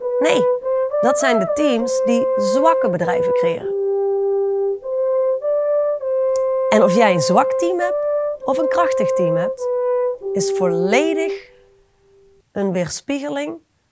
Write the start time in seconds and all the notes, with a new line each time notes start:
0.00 B4
0.62 C5
0.90 D5
1.19 E5
1.48 D5
1.79 C5
2.99 B4
3.60 G4
4.82 C5
5.41 D5
6.00 C5
7.78 D5
8.40 C5
9.58 B4
10.21 G4